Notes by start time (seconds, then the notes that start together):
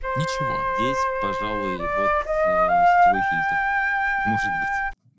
0.02 C5
1.78 D5
2.25 D#5
2.68 F5
3.12 G5